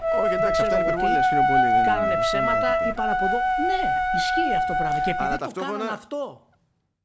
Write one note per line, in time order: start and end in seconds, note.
0.00 0.96 E5
0.96 1.94 F#5
1.94 2.93 E5
2.96 5.39 F#5